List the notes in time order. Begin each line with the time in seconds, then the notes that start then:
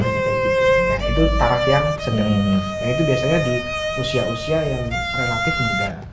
0.00 C5
0.99 D5
1.99 D#5
4.90 F5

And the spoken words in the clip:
soalnya kayak gitu ya itu taraf yang sedang Hmm. dan itu biasanya di usia-usia yang relatif muda